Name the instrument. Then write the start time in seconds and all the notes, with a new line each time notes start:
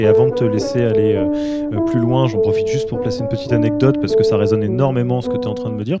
tuba
0.01 A3
0.30 B3
0.60 C#4
0.89 A3
1.15 D4
1.75 E4
2.32 A3
2.93 B3
3.17 C#4
3.49 D4
4.08 A3
4.65 F#3
5.23 B3